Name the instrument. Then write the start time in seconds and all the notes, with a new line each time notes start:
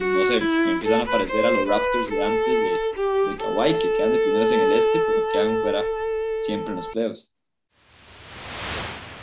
violin
0.00 F#4
0.40 E4
0.84 A4
1.05 B4
1.28 C5
1.65 B4
2.10 A4
2.96 G4
3.38 A4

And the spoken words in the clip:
no sé, pues, empiezan a aparecer a los Raptors de antes de, de Kawhi, que quedan de primeros en el este, pero quedan fuera siempre en los playoffs.